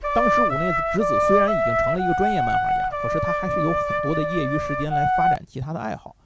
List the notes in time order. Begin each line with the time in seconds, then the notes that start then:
0.02 D5
0.49 E5
0.98 D5
1.47 E5
1.96 F#5
2.91 D5
4.88 F#5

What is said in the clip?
当时五内直子虽然已经成了一个专业漫画家，可是他还是有很多的业余时间来发展其他的爱好。